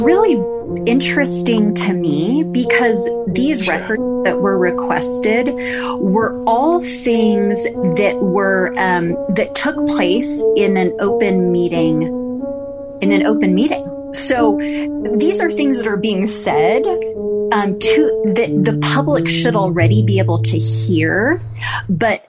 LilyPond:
\new Staff \with { instrumentName = "tuba" } { \time 4/4 \tempo 4 = 91 ais4 f2. | ais4 fis4 b2~ | b2~ b8. ais4 b16~ | b4.~ b16 cis'4 d'4 a16~ |
a8. ais4 b4 cis'4 d'16~ | d'8. cis'4 d'4 gis4~ gis16~ | gis4 a4 gis4 a4 | d4 e4 a,2 | }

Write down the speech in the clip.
really interesting to me because these sure. records that were requested were all things that were um, that took place in an open meeting in an open meeting. So these are things that are being said um, to that the public should already be able to hear. But